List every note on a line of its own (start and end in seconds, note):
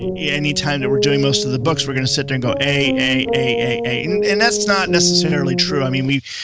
0.00 0.79 F#3
0.79 1.60 G#3
1.62 2.43 C#3
2.45 2.84 C#4
2.84 3.24 C4
3.25 4.05 A#3
4.05 4.86 G#3
4.86 5.67 F3
5.67 6.07 F#3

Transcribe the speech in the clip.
anytime that we're doing most of the books, we're going to sit there and go a a a a a, and, and that's not necessarily true. I mean, we